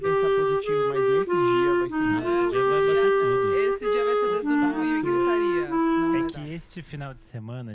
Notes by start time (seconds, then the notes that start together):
0.00 G4
0.63 G#4
0.93 G4
1.26 F4
1.88 D#4
2.22 F4
2.51 G4
3.80 G#4
4.42 D4
4.72 D#4
5.02 F4
5.67 E4